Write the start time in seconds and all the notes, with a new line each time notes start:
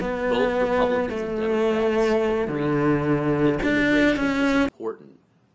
0.00 B3
1.10 A3
2.47 D3
3.63 D4
4.16 C#4